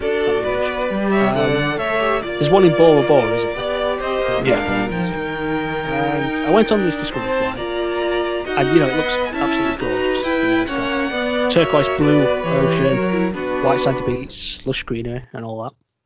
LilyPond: <<
  \new Staff \with { instrumentName = "violin" } { \time 4/4 \tempo 4 = 135 d''2~ d''8 e''8 fis''4 | e''4 d''2.~ | d''4 dis''4 f''4 g''4~ | g''1 |
a''4 ais''2 fis''4~ | fis''8. gis''16 a''4 ais''4 g''4 | fis''2 e''4 d''4 | cis''2 b'2 | }
  \new Staff \with { instrumentName = "violin" } { \time 4/4 a'4 b'4. cis''8 d''4 | cis''4 d''2 ais'4 | d''4 c''4 ais'2~ | ais'1 |
c''4 d''2 dis''4~ | dis''4 e''4 b'2 | cis''4 d''4 cis''4 b'4~ | b'4 ais'4 fis'2 | }
  \new Staff \with { instrumentName = "viola" } { \time 4/4 fis'2 g'4 a'4~ | a'8 g'8 f'2. | g'2 d'4 dis'4~ | dis'1~ |
dis'4 f'2 fis'4 | b'4 e'4 fis'4 e'4 | cis'4 b4 fis'2 | g'4 fis'8 e'8 d'2 | }
  \new Staff \with { instrumentName = "cello" } { \time 4/4 d'4 b4 g4 d4 | a4 ais2. | b4 c'8 ais8 gis8 g8 f8 dis8~ | dis2 dis'4 d'4 |
c'4 ais2 dis'4 | b4 cis'4 dis'4 e'4 | ais4 b4 ais4 b4 | e4 fis4 b2 | }
>>